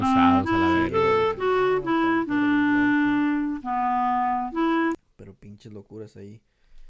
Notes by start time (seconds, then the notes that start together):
0.00 C4
0.43 E4
0.90 A4
1.37 F#4
1.82 E4
2.26 D4
3.62 B3
4.52 E4